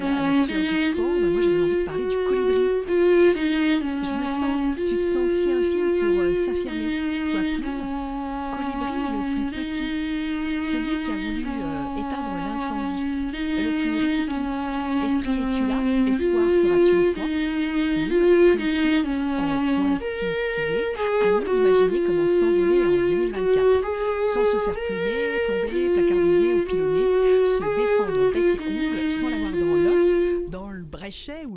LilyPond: \new Staff \with { instrumentName = "viola" } { \time 4/4 \tempo 4 = 63 cis'8 dis'8 f'4 fis'4 f'8 dis'8 | cis'4 f'2 dis'4 | cis'2 dis'2 | cis'2 dis'4 cis'4 |
c'4 f'4 dis'4 f'8 dis'8 | cis'4 ais'4 gis'8 fis'8 f'4~ | f'8 fis'8 gis'4 ais'4 f'4 | fis'4 gis'8 fis'16 f'16 dis'4 f'4 | }